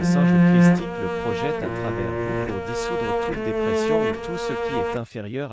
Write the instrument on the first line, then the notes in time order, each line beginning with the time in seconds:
cello
0.00 F3
0.78 A#3
1.64 A#2
2.49 A#3
3.34 A3
4.14 A#3